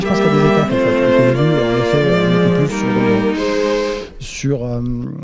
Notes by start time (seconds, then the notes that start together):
0.00 G3 A#3 G4 E5
0.66 A3 C4 F4 C5
1.34 A#3 D5
2.01 F3 G#3
2.68 G3 A#3 D#4 A#4
3.34 G#3 C5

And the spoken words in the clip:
Je pense qu'il y a des étapes en fait. Et qu'au début, en effet, on était plus sur, une, sur euh,